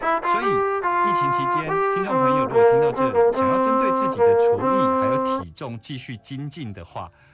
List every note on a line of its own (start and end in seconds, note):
0.01 0.22 E4
0.23 0.41 F4
0.41 0.82 G4
0.82 1.66 F4
1.68 2.08 G4
2.08 2.49 C4
2.50 2.92 A#3
2.95 3.12 C4
3.12 3.33 A#3
3.33 4.16 C4
4.16 4.58 A#3
4.60 5.43 C4